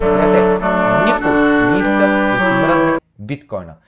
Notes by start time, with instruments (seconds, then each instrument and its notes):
0.00 bassoon D3, clarinet F#3, oboe A3, flute D4
0.59 bassoon F#3, clarinet A3, oboe D4, flute A4
1.18 bassoon D3, clarinet D4, oboe F#4
1.78 bassoon G3, oboe G4, flute B4
2.38 bassoon F#3, clarinet E4, flute C#5
2.69 bassoon E3